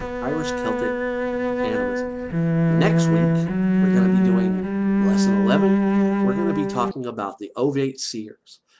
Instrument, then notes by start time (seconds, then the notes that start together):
cello
0.00 B3
2.31 E3
3.48 F#3
4.62 G3